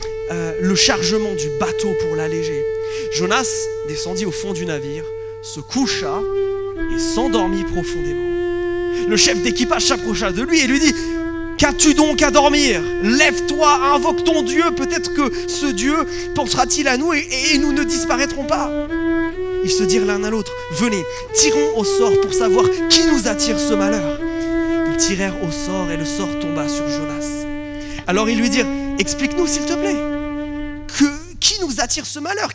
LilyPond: \new Staff \with { instrumentName = "viola" } { \time 4/4 \tempo 4 = 62 a'1~ | a'2 g'4 e'4 | f'2. e'4 | f'1~ |
f'2 e'4 d'8 e'8 | fis'4 b'4 a'8 g'8 fis'8 e'8 | d'4 e'4 d'2~ | d'4 cis'4 d'2 | }